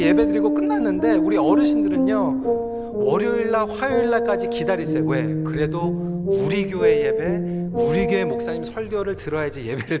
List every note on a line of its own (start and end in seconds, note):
0.00 0.97 D4
0.98 1.46 D#4
1.46 1.93 D4
1.93 2.41 C4
2.44 2.92 A#3
2.92 3.89 G#3
3.90 4.83 A#3
4.83 5.79 D#3
5.79 6.25 F3
6.25 6.73 G3
6.79 7.24 A3
7.24 7.72 F3
7.74 8.71 A#3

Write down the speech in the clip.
예배 드리고 끝났는데 우리 어르신들은요. 월요일 날 화요일 날까지 기다리세요. 왜? 그래도 우리 교회 예배, 우리 교회 목사님 설교를 들어야지 예배를